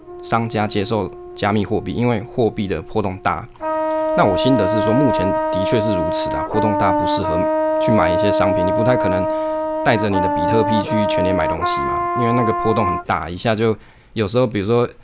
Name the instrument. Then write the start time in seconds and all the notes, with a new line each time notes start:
trombone
0.00 F4
3.60 D#4
6.53 D4
7.22 D#4
10.13 D4
10.85 D#4
11.60 F4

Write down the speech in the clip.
商家接受加密货币，因为货币的波动大。那我心得是说，目前的确是如此的，波动大不适合去买一些商品。你不太可能带着你的比特币去全年买东西嘛，因为那个波动很大，一下就有时候，比如说